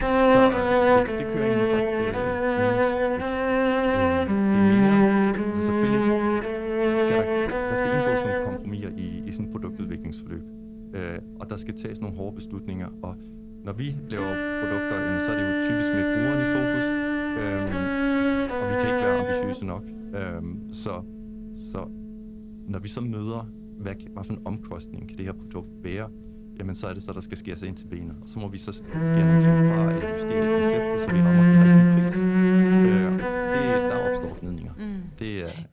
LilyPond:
\new Staff \with { instrumentName = "cello" } { \time 4/4 \tempo 4 = 56 c'8 b8 a4 b4 c'4 | g4 gis4 a4 b4 | a1~ | a4~ a16 d'2~ d'8.~ |
d'8 cis'8. b4 a4.~ a16~ | a1~ | a2. e4 | a4 f4 fis4 b4 | }